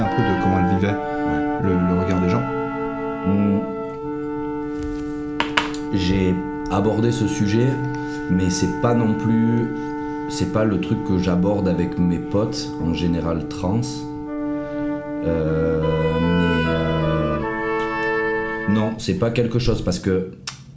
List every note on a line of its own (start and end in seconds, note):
0.00 0.80 C#4
0.00 0.41 A#4
0.00 0.79 G5
0.06 0.83 E4
0.41 15.80 A4
0.83 1.60 D4
0.83 1.61 D4
0.83 1.62 F#5
1.60 3.98 A3
1.60 3.97 C#4
1.60 3.97 E5
3.97 14.24 D3
3.97 16.62 D4
3.97 16.60 F#5
14.24 15.43 D4
15.45 15.79 C#4
15.79 16.19 B3
15.79 17.39 B4
16.20 16.59 A3
16.62 17.40 G#3
16.62 18.98 E4
16.62 17.00 E5
17.00 17.39 D5
17.39 18.98 A3
17.39 18.99 A4
17.39 18.97 C#5